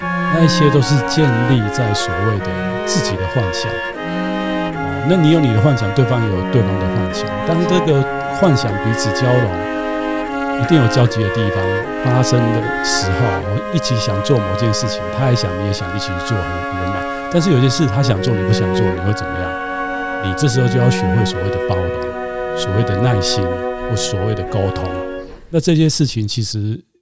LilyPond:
<<
  \new Staff \with { instrumentName = "clarinet" } { \time 4/4 \tempo 4 = 76 gis''4 fis''4 f''4 dis''4 | cis''4 dis''4 f''2 | dis''2 f''4 cis''4 | dis''4 f''4 cis''4 dis''4 |
f''4 dis''2. | f''2. cis''4 | fis''2. dis''4~ | dis''2. cis''4 | }
  \new Staff \with { instrumentName = "flute" } { \time 4/4 cis''8 c''8 ais'4 gis'8 cis''8 ais'4~ | ais'4 gis'2 ais'4~ | ais'4 gis'2.~ | gis'2 ais'4 gis'4~ |
gis'8 ais'8 c''2. | cis''2. ais'4 | cis''2 ais'4 b'4 | fis'1 | }
  \new Staff \with { instrumentName = "cello" } { \time 4/4 f'8 dis'8 cis'8 dis'8 f'4 fis'4 | f'4 dis'4 cis'2~ | cis'4 c'4 cis'4 f'4 | dis'4 cis'8 dis'8 f'4 dis'4 |
f'8 g'8 gis'2.~ | gis'2. fis'4 | cis'2 fis'2 | b2. cis'4 | }
  \new Staff \with { instrumentName = "cello" } { \time 4/4 f4 ais8 c'8 cis'8 ais8 fis8 gis8 | ais4 c'4 cis'4 ais4 | fis4 gis4 cis4 cis'4 | c'4 cis'8 c'8 ais4 c'4 |
cis'4 gis2. | cis'2 cis4 fis4 | ais2 fis4 b4~ | b2. ais4 | }
>>